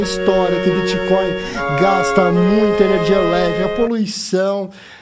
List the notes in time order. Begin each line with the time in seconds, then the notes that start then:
0.00 F#3 F#4 A#4 C#5
1.53 C#3 G#4 C#5 F5
2.33 G#3 C5 D#5